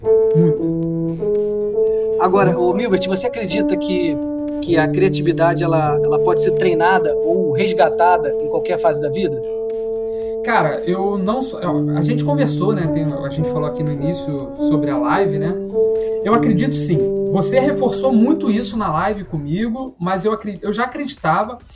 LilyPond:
\new Staff \with { instrumentName = "tuba" } { \time 4/4 \tempo 4 = 103 a4 e4 gis4 a4 | b4 cis'4 d'2 | d2 a2~ | a1~ |
a1 | d2 d'8 cis'8 b4 | cis'4 d'4 g4 a4 | d4 g2. | }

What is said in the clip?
Muito. Agora, Muito o Milbert, você acredita que que a criatividade ela, ela pode ser treinada ou resgatada em qualquer fase da vida? Cara, eu não a gente conversou, né? Tem, a gente falou aqui no início sobre a live, né? Eu acredito sim. Você reforçou muito isso na live comigo, mas eu, eu já acreditava.